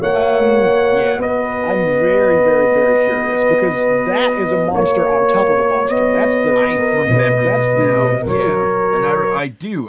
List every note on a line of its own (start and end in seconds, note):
0.00 1.17 A#3
0.00 9.39 F#4
0.00 1.18 C#5
0.00 1.20 F#5
1.17 4.70 B3
1.17 4.72 B4
1.17 4.74 D#5
4.72 5.89 A#3
4.72 6.48 C#5
4.72 5.88 C#5
5.88 7.07 B3
5.88 8.24 D#5
6.48 6.77 B4
6.78 7.07 A#4
7.07 8.25 B2
7.07 8.21 B4
8.21 9.39 F#3
8.21 9.39 A#4
8.21 9.39 C#5